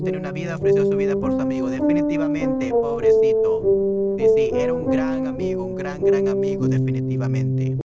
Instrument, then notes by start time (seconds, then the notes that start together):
tuba
0.00 F#3
0.61 G3
1.21 C4
1.79 D4
2.40 C4
2.70 A#3
3.00 A3
3.62 G3
4.19 A3
4.51 B3
4.85 C4
5.38 F#3
6.00 G3
6.59 C3